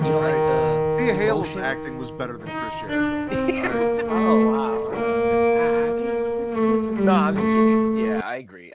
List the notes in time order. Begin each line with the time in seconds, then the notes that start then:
0.00 D#3
2.46 D#4
2.88 D4
3.27 C4
3.69 A#3
4.08 A3
4.95 A#3
6.55 A3
6.96 G3
7.39 A3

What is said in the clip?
you don't all like right? the Thea Hale's acting was better than Chris Jericho. All right. Oh wow! All right. no, I'm just kidding. Yeah, I agree.